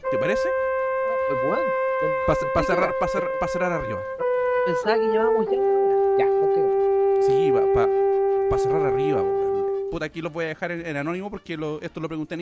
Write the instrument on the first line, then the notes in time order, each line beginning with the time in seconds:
horn
0.03 C5
4.19 B4
4.84 A4
5.47 G4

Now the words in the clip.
¿Te parece? Ah, Pues bueno. Con- Para con cerrar, técnica. pa cerrar, pa cerrar arriba. Yo Pensaba que llevábamos ya una hora. Ya, continuamos. Sí, para cerrar arriba, po, weón. Puta, aquí lo voy a dejar en, en anónimo porque lo- esto lo pregunté en